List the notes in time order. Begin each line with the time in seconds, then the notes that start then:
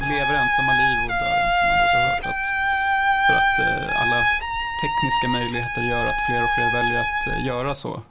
0.00 G#5
1.08 F5
2.22 G5
3.87 G#5
4.40 A#5
5.53 G#5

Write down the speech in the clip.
lever ensamma liv och dör ensamma då såklart. Att, för att eh, alla tekniska möjligheter gör att fler och fler väljer att eh, göra så.